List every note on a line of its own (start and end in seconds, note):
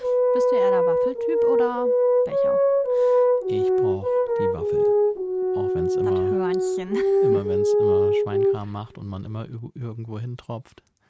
0.00 1.14 B4
1.15 1.72 A#4
1.74 2.28 B4
2.28 2.84 C#5
2.84 3.41 B4
3.41 3.98 F#4
4.02 4.27 B4
4.27 4.56 A#4
4.57 5.14 G#4
5.15 6.87 F#4
6.87 7.42 G4
7.42 8.27 G#4
8.30 8.58 G4